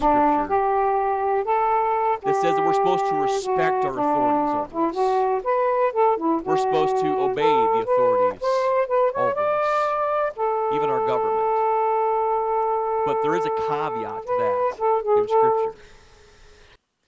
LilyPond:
\new Staff \with { instrumentName = "saxophone" } { \time 4/4 \tempo 4 = 122 d'4 g'2 a'4~ | a'8 g'2~ g'8 fis'4 | d'4. e'8 fis'4 b'4 | a'8 e'8 fis'2 a'4 |
b'4 c''4 b'8 cis''8 d''4~ | d''4 a'2.~ | a'1~ | a'4 b'4 a'8 gis'8 a'4 | }